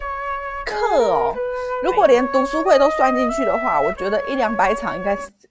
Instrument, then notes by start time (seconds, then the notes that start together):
flute
0.00 C#5
0.69 G#4
0.99 A#4
1.34 B4
1.99 C#5
2.64 D#5
3.28 E5
3.96 C#5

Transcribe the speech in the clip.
课哦，如果连读书会都算进去的话，我觉得一两百场应该是